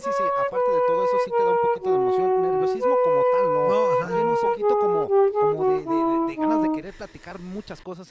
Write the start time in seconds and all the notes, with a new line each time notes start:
0.00 C#5
0.52 B4
1.27 A#4
1.79 F#4
2.79 B4
4.07 A#4
4.57 G#4
5.05 G4
5.30 G#4
5.55 F#4
5.82 E4
6.33 D#4